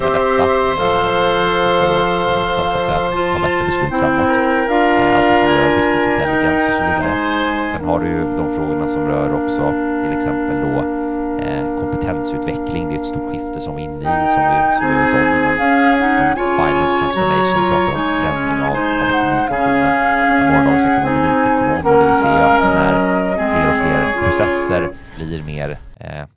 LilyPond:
<<
  \new Staff \with { instrumentName = "flute" } { \time 4/4 \tempo 4 = 77 e''4 f''2. | a''4 g''4 f''4 gis''4 | g''4 gis''4 f''2~ | f''1~ |
f''2 g''4 gis''4 | f''8 fis''8 gis''4 ais''4 gis''4~ | gis''8 fis''8 f''4. fis''8 gis''4 | fis''8 f''8 dis''4. cis''4. | }
  \new Staff \with { instrumentName = "oboe" } { \time 4/4 c''1~ | c''4. ais'2~ ais'8~ | ais'4 c''4 ais'2~ | ais'1~ |
ais'2. gis'4~ | gis'4 cis''2. | c''4 gis'2. | ais'2 gis'2 | }
  \new Staff \with { instrumentName = "clarinet" } { \time 4/4 g'4 a'2. | f'4 e'4 f'2 | dis'2 d'2~ | d'1~ |
d'2 dis'2 | cis'8 dis'8 f'4 fis'8 f'8 dis'8 cis'8 | dis'4 cis'2 dis'4 | cis'2 c'4 f'4 | }
  \new Staff \with { instrumentName = "bassoon" } { \time 4/4 c'4 f2.~ | f4 c'4 d'2 | dis'4 gis4 ais2~ | ais1~ |
ais2 dis'4 c'4 | cis'4 cis4 fis4 gis4~ | gis4 cis4 cis'4 c'4 | ais8 gis8 fis4 gis4 cis4 | }
>>